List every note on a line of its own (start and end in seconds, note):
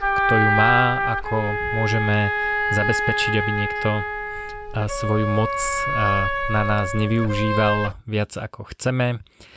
0.00 1.21 G4
1.24 4.87 G#4
4.87 7.28 C#5
7.28 7.88 C5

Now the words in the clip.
Kto ju má, ako môžeme zabezpečiť, aby niekto svoju moc na nás nevyužíval viac ako chceme